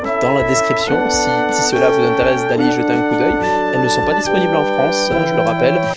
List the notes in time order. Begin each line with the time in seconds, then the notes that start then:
0.00 C#4 E4 A4 E5
0.87 B3 D4 F#5
1.71 A3 C#4 G5
2.54 D4 F#5
3.39 F#3 A5
4.25 G3 B4 G5
5.07 E3 E4
5.55 C#5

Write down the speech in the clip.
dans la description si, si cela vous intéresse d'aller y jeter un coup d'œil. Elles ne sont pas disponibles en France, hein, je le rappelle.